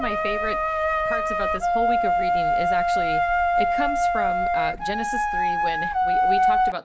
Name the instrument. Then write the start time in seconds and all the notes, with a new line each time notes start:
flute
0.00 D#5
1.59 F5
4.79 G#5
5.92 F#5